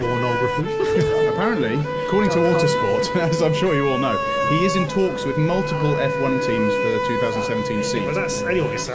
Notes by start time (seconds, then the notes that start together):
0.01 B4
0.63 A4
1.83 B4
3.65 C#5
4.87 B4